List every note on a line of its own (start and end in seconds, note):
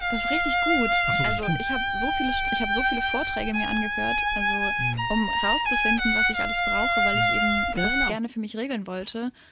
0.00 1.41 F5
1.41 3.53 G5
3.53 4.94 G#5
4.96 5.65 A#5
5.65 5.98 G#5
5.98 6.33 F#5
6.33 7.74 F5
7.76 8.10 F#5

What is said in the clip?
Das ist richtig gut. Ach so, richtig also gut. ich habe so viele, ich habe so viele Vorträge mir angehört, also Mhm. um rauszufinden, was ich alles brauche, weil ich eben das Genau. gerne für mich regeln wollte.